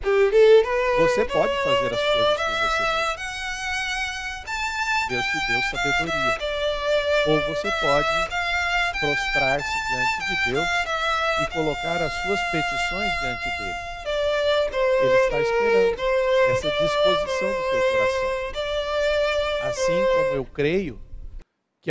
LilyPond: \new Staff \with { instrumentName = "violin" } { \time 4/4 \tempo 4 = 94 g'8 a'8 b'4 cis''4 d''8. e''16~ | e''4 fis''2 a''4 | g''4 f''8 e''8 d''2 | e''4 f''4 g''4 a''4 |
g''8 f''8 e''4 f''2~ | f''2 d''4 c''4 | ais'4 c''4 d''4 c''4~ | c''4 d''2 c''4 | }